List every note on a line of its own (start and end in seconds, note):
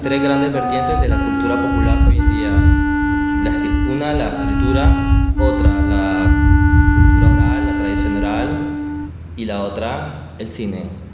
0.00 0.51 C#4
0.51 1.05 B3
1.07 2.14 C#4
2.15 4.29 D4
4.30 5.33 C#4
5.33 9.08 D4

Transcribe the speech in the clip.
tres grandes vertientes de la cultura popular hoy en día. La una, la escritura, otra, la cultura oral, la tradición oral, y la otra, el cine.